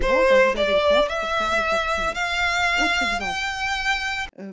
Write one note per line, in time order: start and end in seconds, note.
0.01 0.55 C5
0.56 1.09 D5
1.09 2.14 E5
2.14 3.19 F5
3.19 4.27 G5